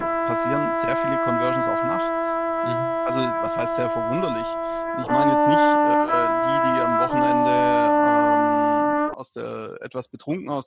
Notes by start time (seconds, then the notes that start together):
0.00 E4
5.08 D4
6.07 E4
7.09 D4